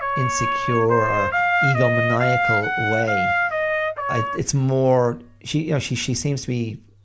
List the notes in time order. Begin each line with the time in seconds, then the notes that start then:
0.00 C#5
0.89 C5
1.31 F5
1.74 D#5
2.19 F5
2.62 F#5
3.06 F5
3.50 D#5
3.97 C#5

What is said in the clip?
insecure or egomaniacal way. I, it's more she, you know, she she seems to be,